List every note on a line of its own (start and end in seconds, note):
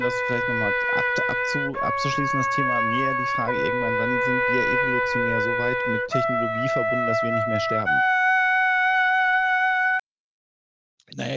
0.00 1.72 B4
1.74 3.46 C#5
3.46 6.07 B4
6.11 7.85 E5
7.85 10.00 F#5